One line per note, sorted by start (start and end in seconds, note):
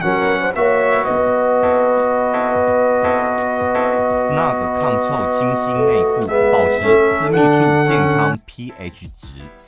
0.00 0.55 F#3
0.00 0.53 C#4
0.00 0.40 A#4
0.00 0.52 F#5
0.40 0.53 C5
0.55 1.07 A#3
0.55 6.29 F#4
0.55 1.04 C#5
0.55 1.04 E5
1.04 5.76 B3
1.04 6.78 B4
1.04 6.26 D#5
5.76 6.27 A3
6.27 6.80 G#3
6.27 6.81 B3
6.27 7.31 E5
6.81 7.33 A3
6.81 7.33 C#4
6.81 8.35 A4
7.32 8.35 D3
7.32 7.85 D4
7.32 8.35 F#5
7.85 8.35 C#4